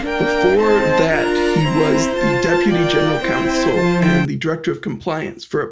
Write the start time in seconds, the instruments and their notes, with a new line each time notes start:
0.00 cello A#3, viola D4, violin A#4 G5
0.54 cello C4, viola D#4, violin C5 A5
1.07 cello D4, viola F4, violin A#4 A#5
1.62 viola C4, cello E4, violin C5
2.12 viola F4, cello F4, violin A5
2.68 cello A#3, violin D5 G5
3.20 cello C4, viola E4, violin C5
3.73 cello F3, viola F4, violin A5
3.98 viola E4, violin G5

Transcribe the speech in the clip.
Before that, he was the deputy general counsel and the director of compliance for a